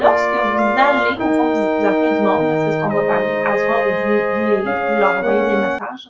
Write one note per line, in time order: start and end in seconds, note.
0.00 1.15 A#3
0.00 1.17 F4
0.00 1.16 D5
0.00 0.58 D5
0.58 1.16 F5
1.17 3.48 D#4
1.17 2.35 D#4
1.17 2.90 A#4
1.17 2.89 G5
2.35 2.92 D#3
2.89 4.64 G#3
2.89 4.63 C5
2.89 4.62 D#5
3.50 5.23 G#4
4.64 5.21 C#4
4.64 5.78 C#5
4.64 5.22 F5
5.21 5.78 A#3
5.21 5.78 C#4
5.21 5.78 F#5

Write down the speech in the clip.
lorsque vous allez, au fond, vous, appelez du monde, c'est ce qu'on va parler à soir, ou vous, vous, vous leur envoyez des messages